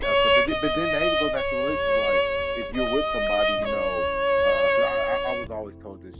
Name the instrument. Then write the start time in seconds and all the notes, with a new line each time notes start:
violin
0.02 C#5
0.48 D#5
1.36 C#5
2.74 D#5
3.64 C#5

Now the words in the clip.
hustle. But then, but then that even goes back to relationship. Like if you're with somebody, you know, because I, I I was always told this.